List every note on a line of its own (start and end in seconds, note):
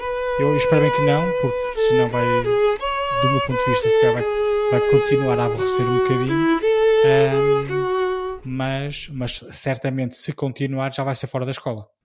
0.00 1.74 B4
1.74 2.09 A4
2.12 2.44 B4
2.44 2.79 G#4
2.79 3.49 C#5
3.49 3.82 B4
3.82 4.17 A4
4.18 5.57 G#4
5.57 6.27 F#4
6.28 6.61 E4
6.61 7.30 A4
7.30 7.65 G#4
7.69 8.38 F#4